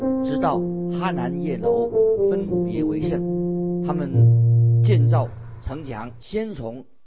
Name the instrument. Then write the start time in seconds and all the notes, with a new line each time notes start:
tuba
0.00 C4
0.51 F3
1.62 A#3
1.92 A3
2.16 G3
2.49 F3
2.73 D#3
3.02 F3
4.12 A#2